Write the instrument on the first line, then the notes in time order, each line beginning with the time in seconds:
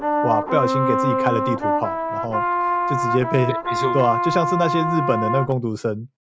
trombone
0.00 D4
0.48 C4
1.59 D4
1.83 E4
2.33 F4
3.20 E4
3.64 F4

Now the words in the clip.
哇，不小心给自己开了地图炮，然后就直接被对吧、就像是那些日本的那个攻读生